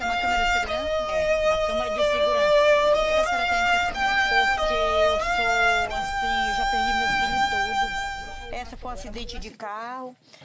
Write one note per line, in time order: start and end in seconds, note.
0.00 0.65 F5
0.67 1.97 D#5
1.97 2.93 D5
2.93 3.25 D#5
3.25 3.91 F5
3.94 4.57 G5
4.57 5.22 D#5
5.22 5.87 F5
5.90 8.50 G5